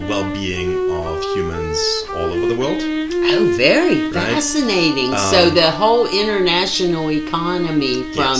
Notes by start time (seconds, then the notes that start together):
0.00 D4
0.54 F#4
1.03 G4
1.53 A4
2.07 G4
2.33 F4
2.61 D#4
3.08 F4
3.60 D#4
4.12 D4
6.72 D#4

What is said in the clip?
well-being of humans all over the world. Oh, very fascinating. so Um, the whole international economy from